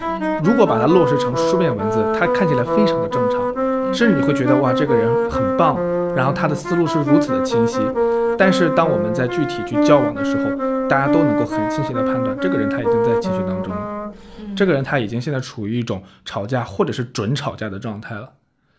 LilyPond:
\new Staff \with { instrumentName = "bassoon" } { \time 4/4 \tempo 4 = 136 e'8 dis'8 cis'8 a8 b4 e4 | a4 b4 e4 b4 | c'4 cis'4 d'8 c'8 ais4 | c'4 f2 f'8 e'8 |
d'8 c'8 ais8 c'8 ais4 c'4 | f4 f'4 d'4 cis'4 | c'4 d'4 dis'4 c'4 | cis'4 ais4 fis4 gis4 | }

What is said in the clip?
嗯如果把它落实成书面文字，它看起来非常的正常，嗯甚至你会觉得哇，这个人很棒，然后他的思路是如此的清晰。但是当我们在具体去交往的时候，大家都能够很清晰的判断，这个人他已经在情绪当中了，嗯这个人他已经现在处于一种吵架或者是准吵架的状态了。